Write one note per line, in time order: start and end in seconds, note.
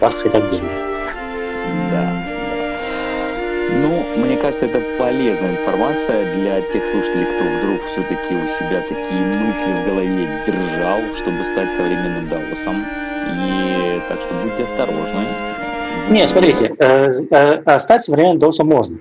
0.00 1.11 A#3
0.00 1.14 D4
0.00 0.58 F4
0.00 0.56 D5
0.58 1.10 G4
0.58 1.14 E5
1.10 1.66 F4
1.10 2.21 A4
1.10 4.47 F5
1.16 2.25 C4
1.66 2.21 F3
2.25 2.79 A#3
2.25 2.80 D4
2.25 13.38 A#4
2.79 3.35 C4
2.79 3.36 D#4
3.36 3.91 D4
3.36 3.92 F4
3.91 4.45 A#3
3.91 4.46 D4
4.45 6.68 D#4
4.45 6.69 D#4
4.45 6.68 G5
6.68 7.79 D4
6.68 7.81 F4
6.68 7.79 G#5
7.81 8.92 D#4
7.81 8.91 G5
8.91 10.03 A#3
8.91 10.03 D4
8.91 10.03 G#5
10.03 11.13 D#4
10.03 11.14 D#4
10.03 11.13 G5
11.13 12.25 D4
11.13 12.25 F4
11.13 12.24 G#5
12.25 15.58 D#4
12.25 12.81 D#4
12.25 14.47 G5
12.81 13.35 D4
13.35 13.91 C4
13.35 15.59 C5
13.92 14.47 A#3
14.47 15.54 G#3
14.47 16.67 F5
15.54 16.10 A#3
15.54 16.67 D4
15.54 16.14 A#4
16.14 16.67 B3
16.14 16.67 G#4